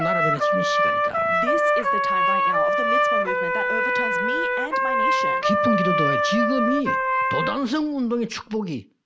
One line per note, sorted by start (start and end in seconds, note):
0.00 0.36 E5
0.39 1.11 D5
1.13 1.46 E5
1.46 1.82 D5
1.83 2.53 C#5
2.53 3.25 D5
3.26 4.70 B4
4.71 5.42 C5
5.42 6.85 D5
6.85 7.57 C5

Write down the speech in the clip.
나를 변화시키는 시간이다. This is the time right now of the mitzvah movement that overturns me and my nation. 깊은 기도도가 지금이 도단성 운동의 축복이